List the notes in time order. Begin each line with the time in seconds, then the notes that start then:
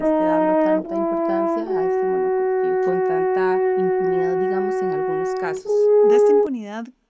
0.00 D#4
0.83 E4
1.66 F#4
5.65 G#4